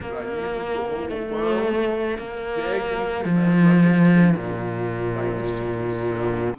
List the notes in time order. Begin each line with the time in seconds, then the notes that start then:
0.00 A#3
1.09 A3
2.18 A#3
3.24 F3
4.35 A#2